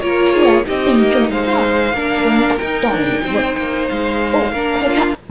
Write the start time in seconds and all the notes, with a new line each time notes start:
0.00 A#3 F4 A#4 C#5
0.33 G#4
0.63 C4 D#4 G4 D#5
0.99 A#3
1.29 G#3 C5 F5
1.93 A#3 D4 A#4
2.57 D#4 G5
2.89 D4
3.23 C4 C5
3.57 A#3
3.88 G#3 F5
4.52 A#3 D4 A#4
4.87 F4